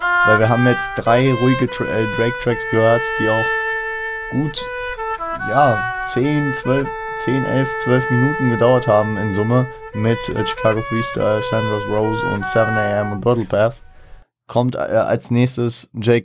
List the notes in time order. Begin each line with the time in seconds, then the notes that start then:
0.00 F4
0.39 G4
1.05 B4
1.23 C5
1.67 B4
2.48 A4
4.56 B4
4.97 A4
5.18 E4
5.38 F#4
6.22 A4
6.63 B4
6.83 A4
9.92 B4
10.34 A4
10.56 B4
10.75 C#5
11.18 B4
12.02 A#4
12.39 F#4